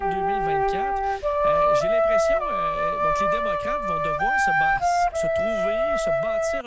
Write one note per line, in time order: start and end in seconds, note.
0.00 1.20 G4
1.22 1.80 D5
1.80 2.39 E5
2.39 4.18 D5
4.18 4.78 G5
4.80 5.10 F5
5.12 6.61 E5